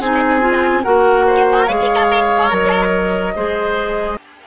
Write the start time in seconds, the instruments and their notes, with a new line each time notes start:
0.00 bassoon C4, clarinet D#4, oboe G#4, flute G#5
0.40 clarinet F4
0.82 bassoon A#3, clarinet F#4, oboe A#4, flute F#5
1.26 oboe C5
1.65 bassoon G#3, clarinet G#4, oboe C#5, flute F5
2.50 bassoon F#3, clarinet A#4, flute D#5
3.35 bassoon G#3, clarinet G#4, oboe C5